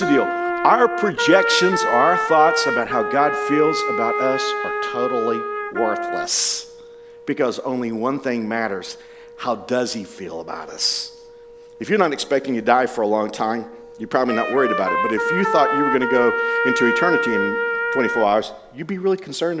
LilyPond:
\new Staff \with { instrumentName = "trumpet" } { \time 4/4 \tempo 4 = 105 f'2 ais'4 a'4 | ais'4 gis'2.~ | gis'2 f'4 ais'4~ | ais'1~ |
ais'1~ | ais'1~ | ais'4 dis''8 d''8 c''8 ais'8 a'4 | ais'1 | }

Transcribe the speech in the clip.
the deal our projections, our thoughts about how God feels about us are totally worthless because only one thing matters how does he feel about us? If you're not expecting to die for a long time, you're probably not worried about it. But if you thought you were going to go into eternity in 24 hours, you'd be really concerned